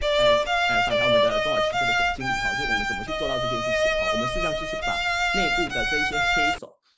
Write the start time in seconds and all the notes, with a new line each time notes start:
0.01 D5
0.46 F5
0.90 D5
1.30 D#5
1.72 F5
2.20 G5
3.07 D#5
4.81 F5
5.69 F#5
6.12 F5